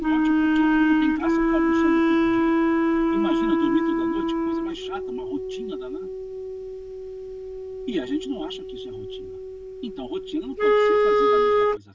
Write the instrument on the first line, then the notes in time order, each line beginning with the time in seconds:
clarinet
0.00 D#4
1.20 E4
4.73 F#4
10.57 G#4